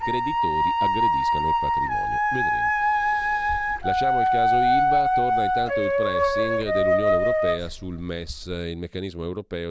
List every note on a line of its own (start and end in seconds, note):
0.00 1.87 A#5
1.87 3.78 G#5
3.81 5.68 F#5
5.68 6.63 C#5
6.64 7.59 D#5